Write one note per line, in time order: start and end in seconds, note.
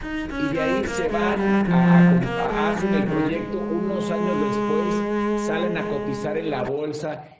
0.01 0.29 D#4
0.30 0.55 C#4
0.55 0.83 C4
0.86 1.09 A#3
1.09 1.37 G#3
1.37 1.65 G3
1.67 2.22 F3
2.23 2.49 A#3
2.49 2.77 G#3
2.79 3.06 G3
3.06 3.31 D#3
3.31 6.65 G#3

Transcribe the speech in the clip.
y de ahí se van a, a, hacen el proyecto unos años después salen a cotizar en la bolsa.